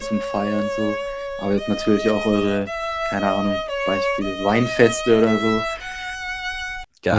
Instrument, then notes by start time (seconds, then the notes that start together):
violin
0.00 C#5
1.57 D#5
2.66 E5
3.16 D#5
3.68 C#5
4.21 D#5
5.26 E5
5.80 F#5